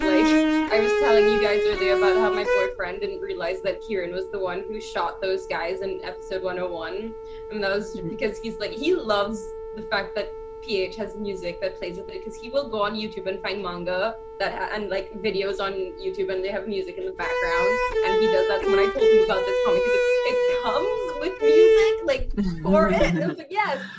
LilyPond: \new Staff \with { instrumentName = "violin" } { \time 4/4 \tempo 4 = 87 dis'4 gis'4. fis'4 b'8 | a'1~ | a'1~ | a'1~ |
a'1~ | a'1~ | a'4 b'4 a'4 g'8 a'8 | b'2. a'4 | }